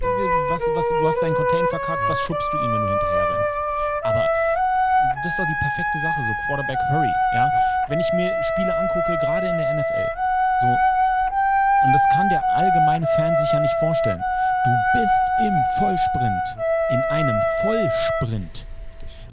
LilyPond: \new Staff \with { instrumentName = "flute" } { \time 4/4 \tempo 4 = 105 b'4 ais'4 b'4 cis''4 | d''2. e''4 | fis''4 gis''2~ gis''8. fis''16~ | fis''4.~ fis''16 e''2~ e''16~ |
e''4.~ e''16 fis''2 g''16~ | g''4.~ g''16 fis''4 e''4~ e''16~ | e''8. fis''2.~ fis''16~ | fis''4 e''2. | }